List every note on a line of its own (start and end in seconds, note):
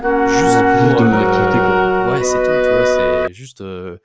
0.00 1.10 A#3
0.00 1.12 C#4
0.00 1.10 F#4
0.00 2.18 F#5
1.10 2.19 F#3
1.10 3.27 F#4
1.10 2.19 A#4
2.19 3.27 B3
2.19 3.27 B4
2.19 3.27 D#5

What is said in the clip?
juste Ouais, pour de mon activité quoi. ouais, c'est tout, tu vois, c'est juste